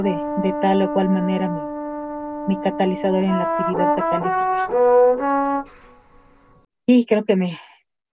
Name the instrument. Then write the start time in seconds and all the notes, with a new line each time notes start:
trombone
0.00 D4
3.26 E4
3.76 D4
3.98 E4
4.22 F#4
4.71 B3
5.18 C#4